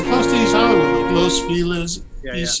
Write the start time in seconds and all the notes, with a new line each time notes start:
0.00 A#2 C#4 F4 A#4